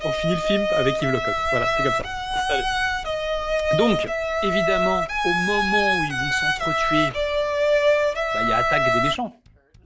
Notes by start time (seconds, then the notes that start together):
0.00 D#5
1.01 E5
2.03 F#5
3.04 D#5
4.07 E5
5.08 G#5
6.09 F#5
6.59 E5
7.14 D5
8.14 E5